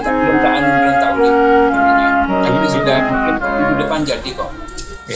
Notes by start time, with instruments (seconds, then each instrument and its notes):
0.00 bassoon C4, clarinet D#4, oboe G#4, flute G#5
0.30 flute F#5
0.58 bassoon C#4, clarinet C#4, flute F5
1.14 bassoon A#3, oboe A#4, flute F#5
1.69 bassoon G#3, oboe F4, flute F5
2.27 bassoon F#3, oboe A#4, flute D#5
2.82 bassoon G#3, clarinet C4, oboe G#4
3.12 oboe F#4
3.39 bassoon C#3, clarinet G#3, oboe F4, flute C#5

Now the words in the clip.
tak belum tak anu belum tak ulik namanya. Tapi Di- sudah diulik. mungkin minggu depan jadi kok. Ya